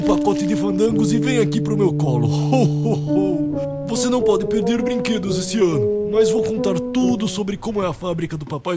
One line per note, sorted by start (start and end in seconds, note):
0.00 0.88 D4
0.89 3.07 D3
3.07 3.50 D4
3.52 3.94 C#4
3.94 4.16 B3
4.19 4.41 A3
4.41 4.61 G#3
4.61 4.79 A#3
4.79 5.23 B3
5.26 5.70 F#3
5.70 6.14 G#3
6.14 6.56 A3
6.56 7.00 B3
7.01 7.45 F#3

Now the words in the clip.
pacote de fandangos e vem aqui pro meu colo. Ho, ho, ho. Você não pode perder brinquedos esse ano, mas vou contar tudo sobre como é a fábrica do Papai